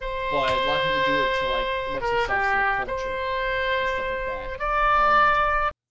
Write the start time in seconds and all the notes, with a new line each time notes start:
0.01 C5
2.00 A#4
2.28 G4
2.87 C5
4.58 D5